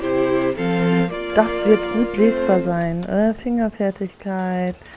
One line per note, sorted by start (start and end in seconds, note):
0.00 0.57 C3
0.00 0.54 E4
0.00 0.54 G4
0.00 0.55 C5
0.55 1.09 F3
0.55 1.07 C4
0.55 1.09 A4
0.55 1.10 F5
1.07 2.15 A#3
1.07 2.17 A#3
1.07 2.73 F4
1.07 2.16 D5
2.16 2.72 A3
2.16 2.71 C4
2.16 2.70 C5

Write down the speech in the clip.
Das wird gut lesbar sein. Äh, Fingerfertigkeit.